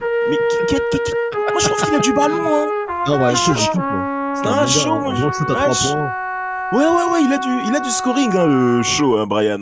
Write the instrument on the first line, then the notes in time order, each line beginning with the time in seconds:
trombone
0.01 A#4
1.33 G#4
2.88 F4
3.11 F#4
3.33 F4
3.57 D#4
3.76 C#4
5.09 F#4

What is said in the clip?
Mais qui- qui- qui- qui- moi, je trouve qu'il a du ballon, hein. Non, Brian Shaw, je kiffe moi. C'est un Shaw, gars, moi, je- shoot à ouais, 3 je- points. Ouais, ouais, ouais, il a du, il a du scoring, hein, le show, hein, Brian,